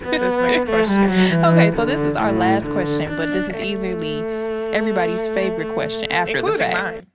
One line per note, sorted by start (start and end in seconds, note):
0.04 0.66 B3
0.66 0.87 A3
0.87 1.08 G3
1.08 1.29 F#3
1.29 1.73 E3
1.75 2.17 D3
2.17 2.61 A2
2.62 3.06 D3
3.08 3.51 D4
3.51 7.00 A3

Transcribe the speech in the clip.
This next question. Okay, so this is our last question, but this is easily everybody's favorite question after the fact. mine.